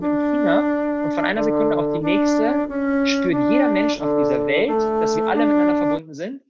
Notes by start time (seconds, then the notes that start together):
0.00 D4
1.34 D3
2.01 D4
2.68 C#4
3.31 D4
3.98 D3
4.67 A3
5.33 D4